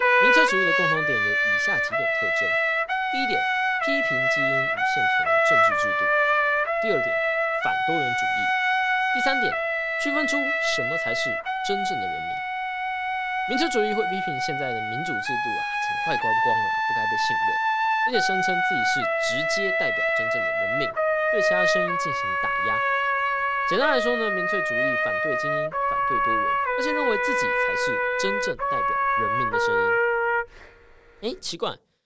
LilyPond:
\new Staff \with { instrumentName = "trumpet" } { \time 4/4 \tempo 4 = 63 b'8 cis''8 d''4 e''4 fis''4 | e''4 fis''8 e''8 d''4 e''4 | fis''2 e''2 | fis''1 |
gis''4 a''2 fis''4 | e''2 dis''4 cis''4~ | cis''4 dis''2 cis''4 | b'2 cis''4 ais'4 | }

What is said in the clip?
民粹主义的共同点有以下几点特征：第一点，批评基因与现存的政治制度；第二点，反多元主义；第三点，区分出什么才是真正的人民。民粹主义会批评现在的民主制度啊，整坏光光了，不该被信任，而且声称自己是直接代表真正的人民，对其他声音进行打压。简单来说呢，民粹主义反对精英，反对多元，而且认为自己才是真正代表人民的声音。诶，奇怪，